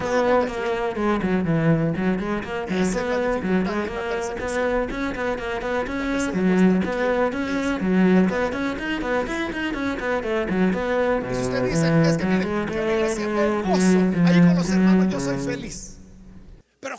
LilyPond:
\new Staff \with { instrumentName = "cello" } { \time 4/4 \tempo 4 = 123 b4 ais4 gis8 fis8 e4 | fis8 gis8 ais8 fis8 b4 fis8 gis8 | ais4 b4 cis'8 b8 ais8 b8 | cis'4 fis4 b4 cis'4 |
fis4 b8 cis'8 dis'8 b8 e'8 dis'8 | cis'8 b8 a8 fis8 b4 b,4 | e4 fis8 gis8 a4 gis4 | fis4 f4 fis4 cis4 | }